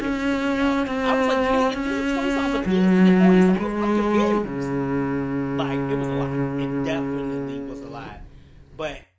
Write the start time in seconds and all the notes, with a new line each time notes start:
0.00 C#4
0.86 C4
1.73 C#4
2.65 F#3
3.58 G#3
4.44 C#3